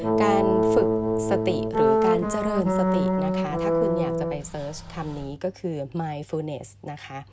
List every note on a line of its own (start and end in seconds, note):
0.00 1.72 A2
1.72 2.16 A3
2.20 2.63 G#3
2.63 3.49 F#3
3.49 4.36 E3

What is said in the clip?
การฝึก สติหรือการเจริญสตินะคะ ถ้าคุณอยากจะไปเซิร์ชคำนี้ก็คือ mindfulness นะคะ